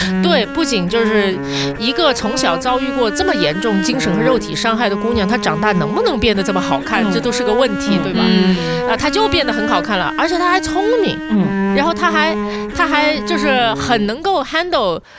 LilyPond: \new Staff \with { instrumentName = "cello" } { \time 4/4 \tempo 4 = 137 fis4 cis'4 gis4 cis4 | ais4 c'4 cis'4 d'4 | dis'4 dis4 gis2~ | gis2~ gis8 cis'4 dis'8 |
cis'8 b4 cis'4 fis4 b8~ | b8 cis'4 d'4 dis'4.~ | dis'2 g4 gis4~ | gis4 cis'4 gis4 cis4 | }